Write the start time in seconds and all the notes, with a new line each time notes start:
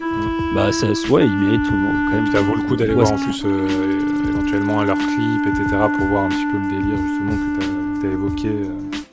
0.00 E4
1.17 D4
2.83 C#4
3.38 D4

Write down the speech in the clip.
Mm. bah ça ouais ils méritent quand même Ça vaut le coup d'aller voir en plus euh, éventuellement leurs clips, etc., pour voir un petit peu le délire justement que t'as as évoqué. euh.